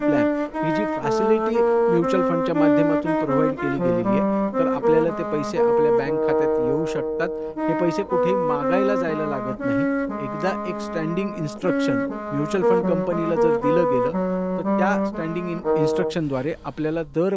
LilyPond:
\new Staff \with { instrumentName = "bassoon" } { \time 4/4 \tempo 4 = 119 d'4 dis'4 a4 ais4 | c'4 d'4 dis'8 c'8 f'8 f8 | g4 c'8 ais8 gis4 ais4 | dis2. dis'4 |
b4 c'4 gis4 cis'4 | gis2. cis'4 | gis4 ais8 fis8 gis8 ais8 b4 | fis4 g4 gis4 dis4 | }